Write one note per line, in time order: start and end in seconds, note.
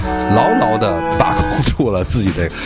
0.00 0.81 F#3
0.00 0.81 D#4
0.00 0.79 A4
0.00 0.83 F#5
0.79 1.62 E3
0.79 1.21 E4
0.79 1.60 B4
0.79 1.62 G#5
1.21 1.62 D#4